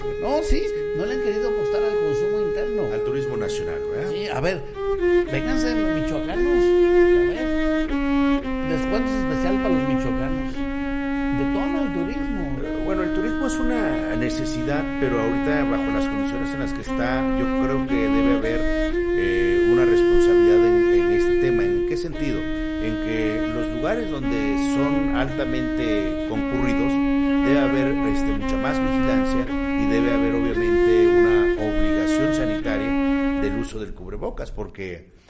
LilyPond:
\new Staff \with { instrumentName = "viola" } { \time 4/4 \tempo 4 = 57 gis'1~ | gis'8 g'16 f'16 dis'4 f'4 dis'8 cis'8 | c'2 cis'2 | dis'2 cis'2 |
c'4 cis'8 dis'8 f'2~ | f'4 dis'2 cis'4 | dis'4 cis'2 c'4 | cis'4 f'4 dis'4 cis'4 | }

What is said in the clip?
No, sí, no le han querido apostar al consumo interno. Al turismo nacional, ¿verdad? Sí, a ver, vénganse michoacanos. A ver, descuentos especial para los michoacanos. Detona el turismo. Eh, bueno, el turismo es una necesidad, pero ahorita bajo las condiciones en las que está, yo creo que debe haber eh, una responsabilidad en, en, este tema. ¿En qué sentido? En que los lugares donde son altamente concurridos, debe haber este, mucha más vigilancia y debe haber obviamente una obligación sanitaria del uso del cubrebocas, porque